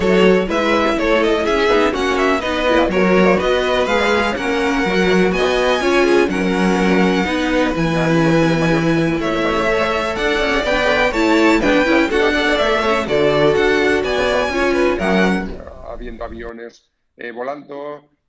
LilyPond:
<<
  \new Staff \with { instrumentName = "violin" } { \time 4/4 \tempo 4 = 124 cis''4 e''4 cis''8 dis''8 e''4 | fis''8 e''8 dis''4 cis''4 dis''4 | f''4 fis''2 gis''4~ | gis''4 fis''2. |
gis''2. e''4~ | e''4 fis''4 g''4 a''4 | g''4 fis''4 e''4 d''4 | fis''4 gis''2 fis''4 | }
  \new Staff \with { instrumentName = "violin" } { \time 4/4 a'4 b'4 a'4 gis'4 | fis'4 b'4 ais'4 b'4~ | b'4 ais'2 dis''4 | cis''8 gis'8 ais'2 b'4~ |
b'2. cis''4~ | cis''4 d''2 cis''4 | b'4 a'8 d''4 cis''8 a'4~ | a'4 d''4 cis''8 b'8 ais'4 | }
  \new Staff \with { instrumentName = "viola" } { \time 4/4 fis'4 e'2~ e'8 dis'8 | cis'4 dis'8 e'8 fis'2 | gis'4 cis'4 fis'2 | f'4 cis'2 dis'4 |
e'1 | a'2 b'4 e'4 | d'8 e'8 fis'16 g'16 a'4. fis'4~ | fis'2 f'4 cis'4 | }
  \new Staff \with { instrumentName = "cello" } { \time 4/4 fis4 gis4 a4 cis'8 b8 | ais4 b4 fis4 b4 | gis4 ais4 fis4 b4 | cis'4 fis2 b4 |
e2. a4~ | a4 d'8 cis'8 b4 a4 | b8 cis'8 d'4 a4 d4 | d'4 b4 cis'4 fis4 | }
>>